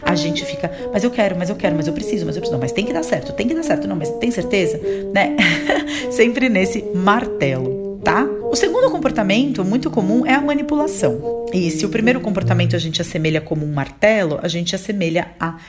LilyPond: \new Staff \with { instrumentName = "tuba" } { \time 4/4 \tempo 4 = 150 d'4 cis'4 b4 cis'4 | d'4 gis4 ais4 b4 | cis'4 d'4 ais4 b8 a8 | g4 d'2 b4 |
c'8 ais8 gis8 g8 gis8 f8 g4 | gis4 ais4 dis2~ | dis4 dis'4 d'4 g8 a8 | ais4 dis4 f4 ais,4 | }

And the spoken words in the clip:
A gente fica, mas eu quero, mas eu quero, mas eu preciso, mas eu preciso. Não, mas tem que dar certo, tem que dar certo. Não, mas tem certeza? Né? Sempre nesse martelo tá? O segundo comportamento muito comum é a manipulação. E se o primeiro comportamento a gente assemelha como um martelo, a gente assemelha a